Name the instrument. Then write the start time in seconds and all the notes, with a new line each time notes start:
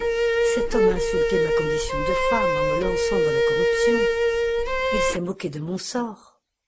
viola
0.00 A#4
0.71 A4
0.95 A#4
1.89 C5
2.81 A#4
4.66 C5